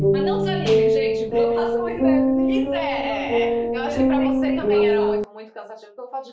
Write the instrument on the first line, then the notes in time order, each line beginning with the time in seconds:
tuba
0.00 G3
0.65 A3
1.31 A#3
1.99 C4
2.64 C#4
3.29 A#3
3.95 C4
4.62 G#3